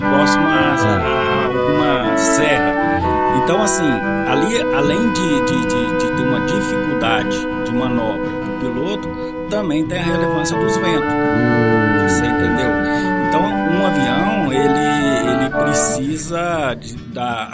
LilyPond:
<<
  \new Staff \with { instrumentName = "flute" } { \time 4/4 \tempo 4 = 120 b'4 e''2 dis''4 | e''4 fis''8 g''8 a''4 g''4~ | g''4 fis''2.~ | fis''1~ |
fis''1 | gis''4 cis''4 fis''2~ | fis''2 a''4 g''4~ | g''4 fis''4 e''4 d''4 | }
  \new Staff \with { instrumentName = "oboe" } { \time 4/4 g'2 c''4 b'4 | a'2 b'2~ | b'1~ | b'1~ |
b'1~ | b'4 a'2.~ | a'2. b'4~ | b'4 a'4. g'8 fis'4 | }
  \new Staff \with { instrumentName = "clarinet" } { \time 4/4 d'4 e'4 fis'2 | e'4 d'8 e'8 fis'2 | e'4 dis'2.~ | dis'1~ |
dis'1 | e'2 d'2~ | d'1~ | d'2 cis'4 a4 | }
  \new Staff \with { instrumentName = "bassoon" } { \time 4/4 g4 c'8 b8 a4 b4 | cis'4 d'4 dis'4 e'4 | g8 a8 b2.~ | b1~ |
b1 | e4 a4 d2~ | d4 d'4 fis4 g4~ | g4 a4 a,4 d4 | }
>>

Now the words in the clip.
próximas É. a, a alguma serra. Então, assim, ali, além de, de, de, de ter uma dificuldade de manobra para o piloto, também tem a relevância dos ventos. Hum, Você entendeu? Então, um avião, ele, ele precisa de- da